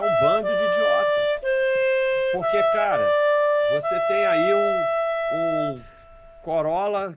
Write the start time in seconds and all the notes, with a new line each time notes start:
0.00 E5
0.42 D5
1.42 C5
2.40 E5
2.88 D5
3.82 E5